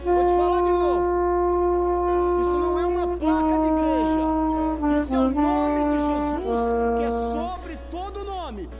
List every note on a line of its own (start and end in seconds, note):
0.00 3.18 F4
3.18 4.78 D#4
4.78 5.05 D4
5.07 5.32 C4
5.32 6.39 D4
6.41 7.49 A#3